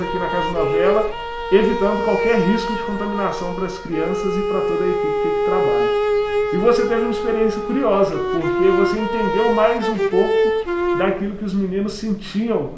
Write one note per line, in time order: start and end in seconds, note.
0.00 0.55 A#4
0.55 1.10 G#4
1.10 3.89 A#4
3.89 8.10 G#4
8.13 8.41 F#4
8.42 8.97 F4
8.97 9.80 A#4
9.80 9.94 A4
9.97 10.10 G4
10.10 10.65 A4
10.65 11.21 F4